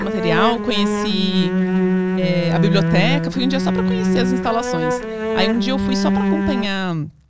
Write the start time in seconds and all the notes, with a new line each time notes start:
0.02 A3
0.55 G#3
1.09 F#3
2.20 E3
3.35 F#3
4.44 B3
5.01 A3
5.54 G3